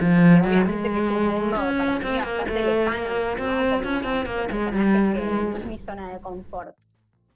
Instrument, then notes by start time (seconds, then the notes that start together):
cello
0.00 F3
0.44 F#3
0.65 G#3
1.55 C#4
2.03 C4
2.23 A#3
2.48 A3
2.92 A#3
3.38 C4
3.83 C#4
4.03 C4
4.25 A#3
4.51 G#3
4.72 G3
5.16 G#3